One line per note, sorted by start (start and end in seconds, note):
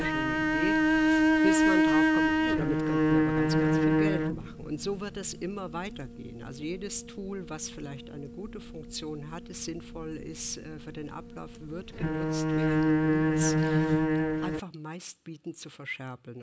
0.00 2.57 D#4
2.59 4.29 D#3
4.29 12.01 A#3
12.02 14.59 D#3